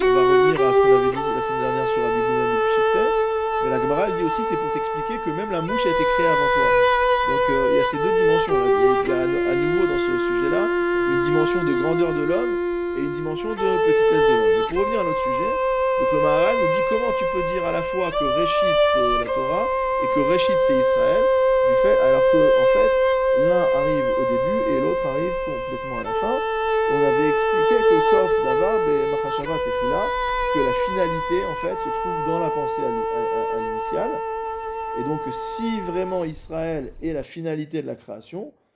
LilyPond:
\new Staff \with { instrumentName = "violin" } { \time 4/4 \tempo 4 = 53 fis'8 g'8 a'2.~ | a'4 b'2 a'8 g'8 | f'1 | a'4 c''2. |
d''4 c''2.~ | c''2. a'4~ | a'2 b'2 | a'1 | }